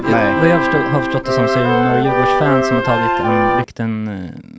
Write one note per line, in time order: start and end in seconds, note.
0.00 1.21 C3
0.00 1.22 E4
0.00 1.23 G4
0.00 1.22 C5
1.22 1.62 C4
1.22 1.64 G4
1.22 2.03 C5
1.22 1.64 E5
1.62 1.82 B3
1.62 2.04 A4
1.62 2.03 F#5
1.86 2.05 A3
2.03 2.44 B3
2.03 2.84 G4
2.03 2.43 D5
2.03 2.40 G5
2.40 2.82 C4
2.40 3.23 C5
2.40 2.81 E5
2.82 3.22 F4
2.82 3.64 F4
2.82 3.22 A5
3.22 3.64 B3
3.22 3.63 D5
3.22 3.63 G5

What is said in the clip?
Nej. Vad jag förstå, har förstått det som så är det några Djurgårdsfans som har tagit en, ryckt en uh,